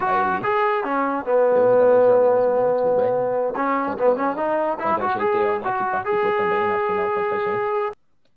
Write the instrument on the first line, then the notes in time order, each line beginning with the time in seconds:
trombone
0.00 F#4
0.43 G#4
0.83 C#4
1.25 B3
3.56 C#4
3.98 B3
4.16 C#4
4.36 D#4
4.79 E4
5.00 F#4
5.19 G#4
5.64 F#4
6.05 G#4